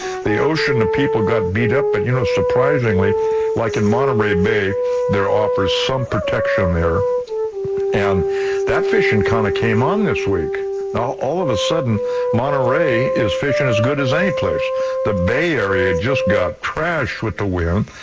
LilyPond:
\new Staff \with { instrumentName = "horn" } { \time 4/4 \tempo 4 = 116 fis'8 gis'8 a'2 gis'4 | b'4. a'4. gis'4~ | gis'4 b'2~ b'8 cis''16 dis''16 | cis''4 b'4 a'8 g'4.~ |
g'1~ | g'2 c''4 b'4 | c''2 d''4 c''4~ | c''2 b'4 c''4 | }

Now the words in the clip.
the ocean, the people got beat up. But, you know, surprisingly, like in Monterey Bay, there offers some protection there. And that fishing kind of came on this week. Now, all of a sudden, Monterey is fishing as good as any place. The Bay Area just got trashed with the wind,